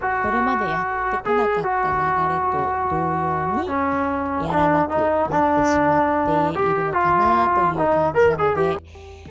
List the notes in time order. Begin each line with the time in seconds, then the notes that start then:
0.01 F#4
1.24 G#4
1.63 F#4
3.66 C#4
4.51 D4
4.89 D#4
5.31 D4
6.55 G4
6.93 F4
7.78 D#4
8.14 A#4
8.38 G#4
8.56 G4